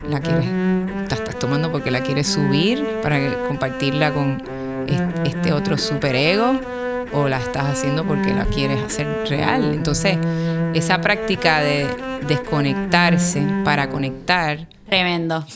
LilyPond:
\new Staff \with { instrumentName = "cello" } { \time 4/4 \tempo 4 = 135 d8 e8 fis4 g8 a8 b4 | c'4 g4 a4 b4 | c'2 c4 f8 e8 | f8 g8 a8 ais8 c'4 b4 |
a8 b8 c'4 g4 gis4 | a4 d4 e2~ | e4 a8 b8 c'8 b8 c'8 b8 | a8 g8 f4 g4 c4 | }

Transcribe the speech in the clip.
La quieres la estás tomando porque la quieres subir para compartirla con est- este otro superego o la estás haciendo porque la quieres hacer real. Entonces, esa práctica de desconectarse para conectar, Tremendo.